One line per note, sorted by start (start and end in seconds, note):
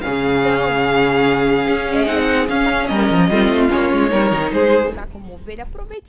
0.00 2.06 C#4
0.00 2.88 G#4
0.00 2.04 F5
0.07 1.66 C#3
1.66 2.06 C#4
2.06 2.47 C4
2.06 2.47 D#4
2.06 2.47 F#5
2.48 2.88 C#4
2.48 3.31 C#4
2.48 2.87 F5
2.87 3.10 G3
2.87 3.29 A#4
2.87 3.68 D#5
3.10 3.29 F3
3.29 3.48 G3
3.29 3.69 C4
3.29 4.10 F4
3.48 3.69 A3
3.69 3.92 A#3
3.69 4.10 C#4
3.69 4.52 C#5
3.92 4.12 G#3
4.10 4.31 G3
4.10 4.91 D#4
4.10 4.51 A#4
4.31 4.52 D#3
4.52 4.93 G#3
4.52 4.94 G#4
4.52 4.93 C5